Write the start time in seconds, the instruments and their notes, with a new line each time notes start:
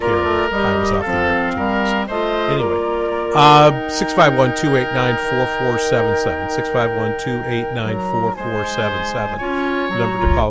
0.00 bassoon A#3, clarinet F4, oboe A#4, flute D5
0.23 bassoon A3
0.50 bassoon G3, clarinet G4, flute D#5
1.00 bassoon F3, clarinet C4, oboe A4, flute F5
1.56 bassoon G3, oboe A#4
2.07 bassoon A3, clarinet F4, oboe C5, flute D#5
2.57 bassoon A#3, oboe A#4, flute D5
3.65 clarinet D#4, bassoon D#4, flute G5
5.22 bassoon D#3
7.83 bassoon F#3, flute A#5
8.33 bassoon G#3, oboe C5, flute G#5
9.38 bassoon C#4, clarinet F4, oboe C#5
9.88 bassoon F#3, clarinet F#4, flute A#5
10.17 clarinet F4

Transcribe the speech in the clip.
care of that. I was off the air for two weeks. Anyway, uh, six five one two eight nine four four seven seven six five one two eight nine four four seven seven. The number to call,